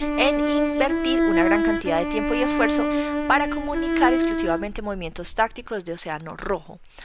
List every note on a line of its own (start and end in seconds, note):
0.00 0.87 D4
0.87 1.81 E4
1.84 3.72 D4
3.72 4.66 E4